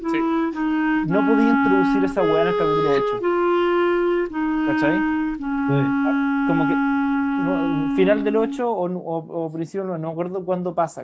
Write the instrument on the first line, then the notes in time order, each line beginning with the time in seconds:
clarinet
0.00 E4
0.52 D#4
1.06 C#4
2.16 G#4
3.20 F4
4.29 D#4
5.38 C#4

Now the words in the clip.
Sí. No podía introducir esa weá en el capítulo 8. ¿Cachai? pues, Como que no, final del 8 o, o, o principio del 9, no me acuerdo cuándo pasa,